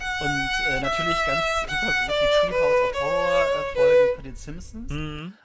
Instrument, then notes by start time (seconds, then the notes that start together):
violin
0.00 F#5
0.83 E5
1.68 F#5
2.08 D5
2.50 B4
2.93 C#5
3.75 B4